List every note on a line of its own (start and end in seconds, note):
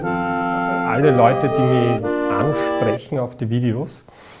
0.00 0.99 F3
0.00 1.00 C4
0.00 0.98 A4
0.00 1.01 F5
1.00 1.48 G3
1.00 1.49 A#3
1.00 1.99 G4
1.00 1.99 D#5
1.48 1.97 A3
1.48 1.99 C4
1.99 2.97 A#3
1.99 2.48 D4
1.99 2.48 F4
1.99 2.97 D5
2.48 2.97 E4
2.48 2.97 G4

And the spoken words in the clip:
äh, alle Leute, die mich ansprechen auf die Videos,